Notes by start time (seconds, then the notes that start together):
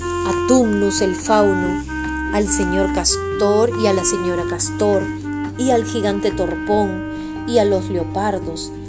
0.00 F4
0.60 D#4
1.22 D4
1.84 D#4
2.43 D4
3.08 G4
3.68 F4
4.60 D#4
5.20 D4
5.51 D#4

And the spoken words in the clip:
a Tumnus el fauno, al señor Castor y a la señora Castor, y al gigante Torpón, y a los leopardos,